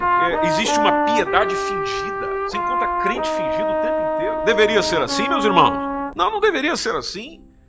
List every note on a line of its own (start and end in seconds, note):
0.00 0.30 F4
0.32 0.64 D#4
0.66 1.25 D4
1.25 2.51 G4
2.52 3.15 F4
3.17 5.06 D#4
5.06 6.13 C#4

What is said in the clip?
é, existe uma piedade fingida. Você encontra crente fingido o tempo inteiro. Deveria ser assim, meus irmãos? Não, não deveria ser assim.